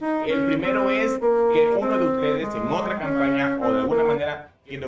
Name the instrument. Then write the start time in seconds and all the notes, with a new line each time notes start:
bassoon
0.00 D#4
0.28 C#4
0.62 C4
1.20 A#3
1.80 C4
2.41 G#3
3.02 C#4
3.60 C4
3.89 A#3